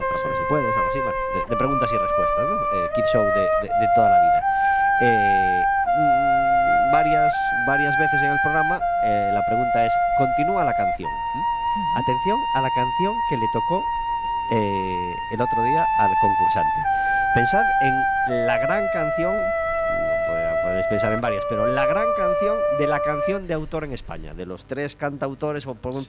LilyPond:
\new Staff \with { instrumentName = "flute" } { \time 4/4 \tempo 4 = 82 c''2 d''2 | dis''4 f''4 g''2 | f''2 g''2 | f''2. ais''4~ |
ais''1~ | ais''4 a''2 g''4~ | g''4 e''2.~ | e''4 d''2. | }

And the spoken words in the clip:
Atrápalo si puedes, o algo así. Bueno, de, de preguntas y respuestas, ¿no? Eh, Kid Show de, de- de toda la vida. Eh, mm, varias, varias veces en el programa eh, la pregunta es, ¿continúa la canción? ¿Mm? Atención a la canción que le tocó eh, el otro día al concursante. Pensad en la gran canción, podéis pensar en varias, pero la gran canción de la canción de autor en España, de los tres cantautores, o pon- Sí.